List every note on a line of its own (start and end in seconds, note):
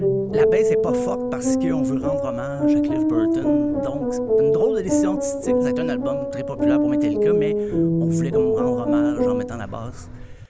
0.00 0.29 G3
0.31 0.87 A3
0.87 1.43 B3
1.43 2.01 C4
2.02 2.59 C#4
2.59 2.88 D4
2.89 3.13 D#4
3.13 3.41 E4
3.44 3.72 D4
3.73 4.00 C#4
4.00 4.27 B3
4.27 4.84 A3
4.88 5.15 D4
5.15 5.43 C#4
5.46 6.00 B3
6.00 6.57 C#4
6.58 7.13 D4
7.13 7.70 G#3
7.71 8.29 E3
8.31 8.57 A3
8.57 8.85 B3
8.85 9.13 D4
9.17 9.46 B3